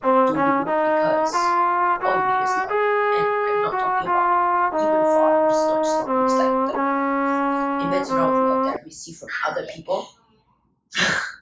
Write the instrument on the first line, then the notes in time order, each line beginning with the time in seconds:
trombone
0.02 C4
0.35 C#4
0.66 D#4
1.32 F4
2.00 F#4
2.69 G#4
3.71 F#4
4.05 F4
4.72 D#4
6.06 C4
6.75 C#4
8.07 C4